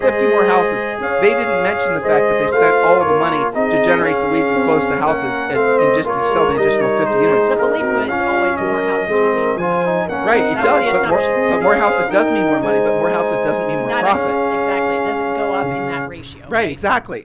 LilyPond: <<
  \new Staff \with { instrumentName = "trumpet" } { \time 4/4 \tempo 4 = 119 dis''2 f''2 | dis''4 f''4 cis''4 dis''4 | f''2 fis''4 f''8 dis''8 | cis''4 dis''8 cis''8 c''4 ais'4 |
f''4 dis''2 gis''4 | fis''4 f''4 dis''4 f''4 | g''4 gis''2. | f''1 | }
  \new Staff \with { instrumentName = "horn" } { \time 4/4 c''2 cis''2 | c''2 ais'4 gis'4~ | gis'2 ais'4 c''4 | ais'2 gis'4. fis'8 |
f'4 ais'4 gis'8 ais'8 c''4 | ais'4 gis'8 ais'8 c''4 cis''8 c''8 | ais'4 c''2. | gis'1 | }
  \new Staff \with { instrumentName = "trombone" } { \time 4/4 gis'1~ | gis'4 f'2 dis'4 | cis'2. c'4 | f'4 dis'2. |
cis'2 c'4 f'8 dis'8 | cis'8 dis'8 f'8 fis'8 gis'2 | dis'1 | cis'1 | }
  \new Staff \with { instrumentName = "tuba" } { \time 4/4 gis2 cis'2 | gis4 a4 ais4 c'4 | cis'4 c'4 ais4 a4 | ais8 gis8 g4 gis4 ais8 c'8 |
cis'4 fis4 gis4 f4 | ais8 c'8 cis'4 gis8 c'8 cis'4 | dis'4 gis2. | cis'2. cis4 | }
>>